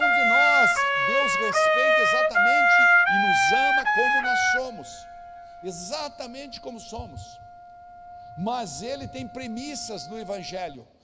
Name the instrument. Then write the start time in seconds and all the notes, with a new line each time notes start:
trumpet
0.00 F5
0.76 C#5
1.53 D#5
2.34 F5
3.06 G5
3.84 G#5
4.23 F#5
4.60 F5